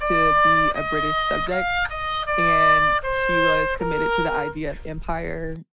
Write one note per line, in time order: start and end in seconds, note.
0.00 0.74 D5
0.74 1.49 D#5
1.51 1.88 F5
1.89 2.26 D#5
2.26 3.01 D5
3.02 3.77 C5
3.79 4.54 A#4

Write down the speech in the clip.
to be a British subject. And she was committed to the idea of empire.